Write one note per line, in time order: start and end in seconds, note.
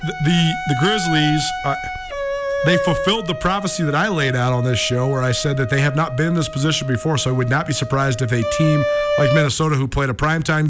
0.00 2.11 F#5
2.11 3.15 C#5
3.15 8.41 D#5
8.41 9.46 D5